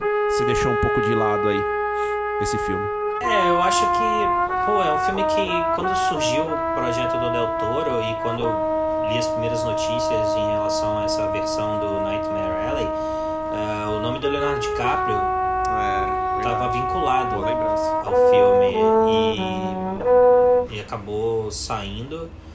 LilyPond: \new Staff \with { instrumentName = "trombone" } { \time 4/4 \tempo 4 = 93 gis'1~ | gis'4 f'2 fis'4 | dis'8 e'8 fis'8 dis'8 e'2~ | e'4 dis'2.~ |
dis'1~ | dis'2 gis'4 fis'4~ | fis'2. dis'4 | b4 a4 fis4 b4 | }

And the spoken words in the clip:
Você deixou um pouco de lado aí esse filme. É, eu acho que, pô, é um filme que quando surgiu o projeto do Del Toro e quando eu li as primeiras notícias em relação a essa versão do Nightmare Alley, eh, o nome do Leonardo DiCaprio É, estava vinculado ao filme e, e acabou saindo.